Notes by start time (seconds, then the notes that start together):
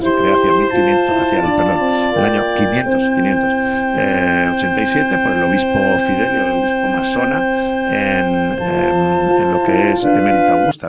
0.00 E4 G4 C5 C6
0.70 F4 A5
1.08 E4
1.42 D4 D5
1.79 C4
2.12 A#3 G5
2.85 C4 E4 C5
8.57 F3 F4 A5
9.29 F4
9.62 E4
10.01 D4 B4 F5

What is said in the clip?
se crea hacia 1500 hacia el perdón el año 500 587 eh, por el obispo Fidelio el obispo Masona en, en, lo que es Emérita Augusta